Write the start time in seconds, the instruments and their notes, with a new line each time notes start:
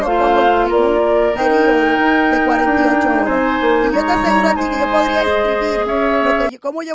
0.00 bassoon A3, oboe C5, flute F5
0.06 clarinet F4
0.69 bassoon A#3, oboe A#4, flute D5
1.33 bassoon D#3, clarinet D#4, flute G5
1.98 bassoon D#4
2.65 bassoon D4
3.24 bassoon C4, oboe C5, flute G#5
3.61 bassoon A#3
3.92 bassoon G#3, oboe C#5, flute A#5
4.24 bassoon G3
4.55 bassoon G#3, oboe C5, flute G#5
5.20 clarinet G#4, flute D#5
5.84 bassoon C#4, oboe C#5, flute E5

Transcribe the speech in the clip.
lo pongo en, un periodo de 48 horas. Y yo te aseguro a ti que yo podría escribir lo que yo, cómo yo